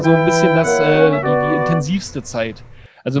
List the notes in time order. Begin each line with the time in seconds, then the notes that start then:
0.00 E3 E4 B4 G5
0.62 A#3 C#5 F#5
0.96 C#4
1.11 E5
1.22 B3 F#4 B4 D5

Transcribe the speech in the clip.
so ein bisschen das, äh, die, die intensivste Zeit. Also